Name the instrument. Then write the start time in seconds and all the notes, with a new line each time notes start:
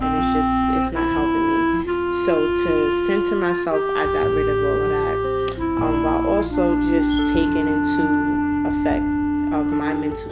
clarinet
0.00 C4
0.93 E4
1.84 F4
3.70 G4
5.57 E4
6.49 D4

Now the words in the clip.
and it's just it's not helping me. So to center myself i got rid of all of that um, while also just taking into effect of my mental